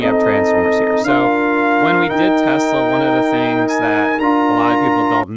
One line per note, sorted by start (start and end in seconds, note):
0.00 1.02 C4
0.00 1.07 D#4
0.00 1.05 A4
0.00 1.04 D#5
1.02 2.07 D4
1.02 2.08 F4
1.02 5.23 A#4
1.02 2.09 F5
2.08 4.18 D#4
2.08 3.67 G5
3.68 4.19 G#5
4.18 5.23 D4
4.18 5.23 F4
4.18 5.23 A#5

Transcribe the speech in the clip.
you have transformers here. So when we did Tesla, one of the things that a lot of people don't